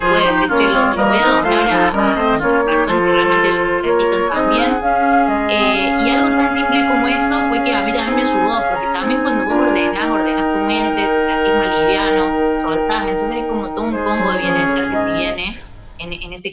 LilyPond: <<
  \new Staff \with { instrumentName = "flute" } { \time 4/4 \tempo 4 = 125 c''4 cis''4 dis''4 f''4 | dis''4 cis''4 c''2 | cis''4 dis''8 f''16 fis''16 f''4 dis''4 | f''1~ |
f''8. gis''4 f''8 ais''8 gis''4~ gis''16~ | gis''8. g''2.~ g''16~ | g''1~ | g''4 c''4 cis''4 dis''4 | }
  \new Staff \with { instrumentName = "oboe" } { \time 4/4 gis'8 g'8 f'4 ais'4 c''8 a'8 | ais'8 c''8 f'8 g'8 a'2 | ais'4 gis'2.~ | gis'1~ |
gis'2.~ gis'8. ais'16~ | ais'1~ | ais'1~ | ais'4 gis'2. | }
  \new Staff \with { instrumentName = "clarinet" } { \time 4/4 f'8 dis'8 cis'8 c'8 ais8 dis'8 f'8 dis'8 | cis'8 c'8 cis'8 dis'8 f'2~ | f'4 dis'4 cis'4. c'8 | cis'1~ |
cis'8. dis'4 cis'4 dis'4 f'16~ | f'8. dis'2.~ dis'16~ | dis'1~ | dis'2 cis'2 | }
  \new Staff \with { instrumentName = "bassoon" } { \time 4/4 f4 ais8 gis8 g8 c'8 a8 f8 | g8 a8 ais4 f2 | ais4 c'4 cis'4 gis4 | cis2.~ cis8. cis'16~ |
cis'8. c'4 cis'4 c'4 d'16~ | d'8. dis'2 dis4~ dis16~ | dis1~ | dis4 gis8 fis8 f8 cis8 gis,4 | }
>>